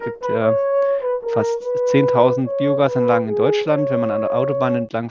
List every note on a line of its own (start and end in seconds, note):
0.00 0.20 A#4
0.21 0.41 B4
0.41 1.00 C#5
1.00 1.21 B4
1.22 1.61 A#4
1.61 2.42 B4
2.43 2.84 C#5
2.85 3.25 B4
3.25 3.65 G#4
3.65 4.86 C#5